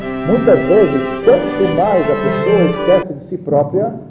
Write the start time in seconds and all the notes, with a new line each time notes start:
0.00 C3 C4 G4 E5
0.63 C4
1.22 B3 D4 D5
1.82 A3 A4 C5 E5
2.14 G3
2.43 F3 D5
2.74 D3 G4 B4
2.90 F4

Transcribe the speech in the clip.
Muitas vezes, quanto mais a pessoa esquece de si própria,